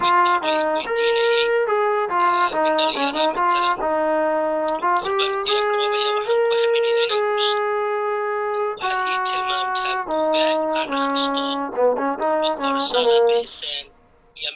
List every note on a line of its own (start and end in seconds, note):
0.00 0.42 F4
0.42 0.84 D#4
0.86 1.67 A#4
1.67 2.09 G#4
2.09 2.51 F4
2.52 2.94 D#4
2.95 3.14 C#4
3.14 3.35 D#4
3.35 3.77 F4
3.81 4.81 D#4
4.81 5.02 F4
5.04 5.46 G4
5.47 6.26 G#4
6.26 7.09 A#4
7.09 8.77 G#4
8.81 10.07 F#4
10.07 10.87 D#4
10.87 11.71 C#4
11.75 11.96 B3
11.97 12.18 C#4
12.19 12.58 D#4
12.58 12.89 C#4
12.92 13.01 B3
13.01 13.43 A#3